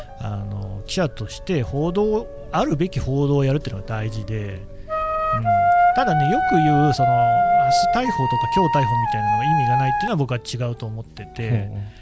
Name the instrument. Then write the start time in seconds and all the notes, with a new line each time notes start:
flute
0.00 C#5
4.87 D#5
5.44 F5
5.92 F#5
6.96 F5
8.03 A#5
9.04 G#5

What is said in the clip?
あの記者として報道あるべき報道をやるっていうのが大事で、うん、ただね、よく言うその明日逮捕とか今日逮捕みたいなのが意味がないっていうのは僕は違うと思ってて、